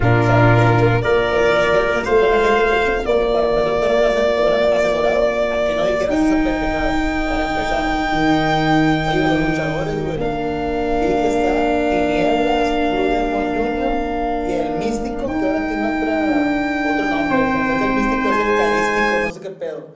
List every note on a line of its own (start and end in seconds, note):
0.00 1.02 A#2
0.00 1.03 D4
0.00 1.01 F4
0.00 1.01 A#4
1.01 2.04 A#3
1.01 6.10 F4
1.01 2.04 A#4
1.01 2.03 D5
2.04 3.04 A3
2.04 3.03 C5
2.04 3.05 F5
3.03 6.08 A#3
3.03 17.27 A#4
3.03 6.10 D5
6.08 8.11 D#4
6.08 10.17 D#4
6.08 10.17 G5
8.11 10.15 D#3
10.17 15.26 A#3
10.17 15.26 D4
10.17 15.26 F5
15.26 16.27 D#4
15.26 19.30 D#4
15.26 18.31 G5
16.27 17.29 D4
17.29 18.31 C4
17.29 19.30 C5
18.31 19.30 G#3
18.31 19.30 G#5